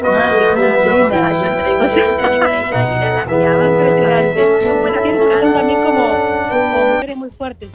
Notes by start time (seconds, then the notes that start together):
0.00 B3 F#4 B4 D#5
0.30 A3
0.55 G3 B3 E5
0.83 F#3
1.11 E3 E4 G5
1.38 F#3
1.65 G3
1.90 A3
2.18 B3 F#5
2.45 E5
2.70 B2 D#4 F#5
3.00 A4
3.28 E3 B3 G#4 E5
4.34 A3 C#4 A4
4.63 B3 D4
4.87 C#4 E4
5.16 A3 C#4
5.40 D4 F#5
5.97 C#4
6.48 B3 B4 G5